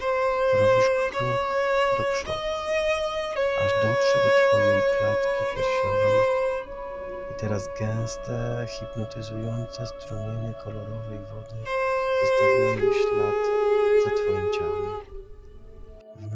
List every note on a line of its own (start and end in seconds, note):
0.00 1.11 C5
1.13 2.24 C#5
2.26 3.35 D#5
3.35 5.56 C#5
5.56 6.66 C5
6.66 11.65 C#5
11.65 12.76 C5
12.79 15.01 G#4